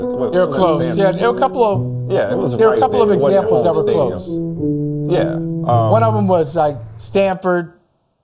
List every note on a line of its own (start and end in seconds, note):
0.00 0.57 B3
0.58 1.15 E3
1.15 1.72 F#3
1.73 2.28 B2
2.28 2.56 B3
2.58 2.87 A3
2.88 3.43 G#3
3.43 3.70 A3
3.70 3.98 G#3
4.01 4.26 F#3
4.26 4.55 E3
4.58 5.14 D3
5.14 5.70 E3
5.70 6.27 A2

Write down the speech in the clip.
It was They were it was close. Yeah, there were a couple of Yeah, it was. there were right a couple of there. It examples that were stadium. close. Yeah. Um, One of them was like Stanford,